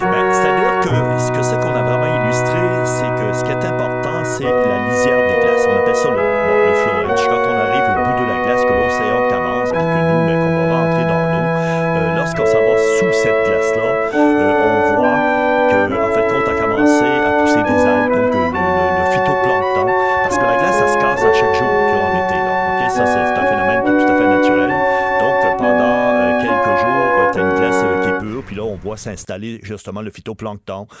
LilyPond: <<
  \new Staff \with { instrumentName = "trumpet" } { \time 4/4 \tempo 4 = 68 cis''4 b'2.~ | b'4 dis''2 e''4 | fis''4 dis''2 gis''4~ | gis''2 e''2 |
fis''4 g''4 e''4 fis''4 | gis''8 b'16 b''16 a''4~ a''16 b''16 a''8 gis''4 | a''2 gis''4 fis''4 | a''4 gis''2 fis''4 | }
  \new Staff \with { instrumentName = "horn" } { \time 4/4 ais'4 fis'2.~ | fis'4 b'2. | cis''4 b'2.~ | b'2 cis''2 |
a'4 b'4 a'2 | b'4 cis''2.~ | cis''2 d''8 cis''8 b'4 | cis''4 d''4 cis''8 b'8 ais'4 | }
  \new Staff \with { instrumentName = "trombone" } { \time 4/4 fis'4 dis'2.~ | dis'4 fis'2 gis'4 | fis'2. e'4~ | e'1 |
d'2 e'4 d'4~ | d'8 e'8 fis'2 f'4 | fis'1~ | fis'2 f'4 cis'4 | }
  \new Staff \with { instrumentName = "tuba" } { \time 4/4 fis4 b,2.~ | b,4 b4 ais4 gis4 | ais4 b2 e4~ | e2 a2 |
d'8 cis'8 b4 cis'4 d'4 | b4 fis4 fis'4 cis'8 gis8 | a8 gis8 fis4 b8 cis'8 d'4 | cis'4 b4 cis'4 fis4 | }
>>